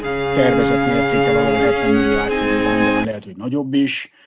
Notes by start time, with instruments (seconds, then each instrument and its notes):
0.00 cello C#3, viola C#4, violin G#4 F5
1.56 cello C#4
1.93 violin F#5
2.27 cello C4, viola D#4, violin G#5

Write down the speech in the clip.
tervezett mértéke valahol 70 milliárd körül van, de már lehet, hogy nagyobb is.